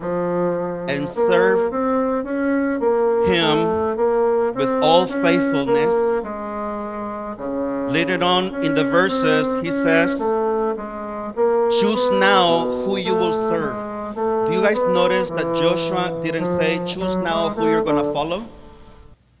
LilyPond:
\new Staff \with { instrumentName = "bassoon" } { \time 4/4 \tempo 4 = 106 f2 ais4 c'4 | cis'4 ais4 a4 ais4 | c'4 cis'4 ais4 gis4~ | gis4 cis2 cis'4 |
c'4 cis'4 a4 gis4 | ais4 b4 b,4 a4 | gis4 a4 b4 e4~ | e4 f4 fis8 gis8 a8 d8 | }